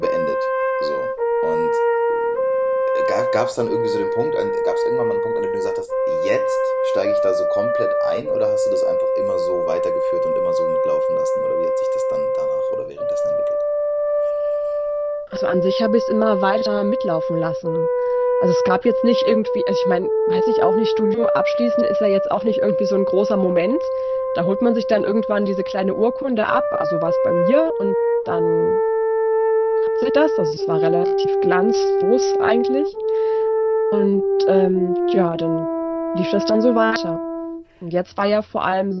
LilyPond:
\new Staff \with { instrumentName = "horn" } { \time 4/4 \tempo 4 = 51 c''4 ais'4 c''4 ais'4~ | ais'4 c''4 d''4 c''4~ | c''2. d''4~ | d''4 c''2 b'4 |
c''8 b'8 a'4 d''4 c''4~ | c''2~ c''8 d''8 c''8 ais'8 | a'2 g'2 | a'4 g'8 f'8 e'2 | }